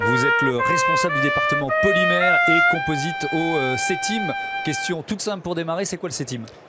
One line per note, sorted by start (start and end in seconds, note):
0.00 0.55 A#4
0.58 1.08 C5
1.08 1.63 D5
1.68 2.20 D#5
2.20 2.74 F5
2.74 4.94 G5